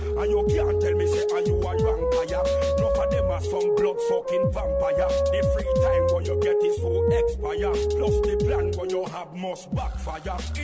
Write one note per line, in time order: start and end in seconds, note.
0.00 1.70 G#4
1.70 1.97 A4
1.97 2.25 B4
2.25 3.39 C#5
3.40 3.94 G#4
3.94 4.22 A#4
4.23 4.51 C5
4.53 5.63 C#5
5.63 6.20 C5
6.21 6.78 G#4
6.78 7.35 A#4
7.38 8.79 G#4
8.79 9.07 F#4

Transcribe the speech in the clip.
And you can't tell me say are you a vampire? No for them are some blood sucking vampire. The free time where you get is so expire. Plus the plan where you have must backfire.